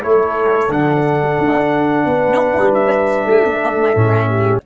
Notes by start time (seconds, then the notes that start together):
0.00 A3 E4 A4 C#5
0.69 D3 D4 F#5
1.38 D4
2.05 B3 B4
2.58 G3
2.73 E5
3.25 A3 A4
3.95 A2 C#4
4.28 G4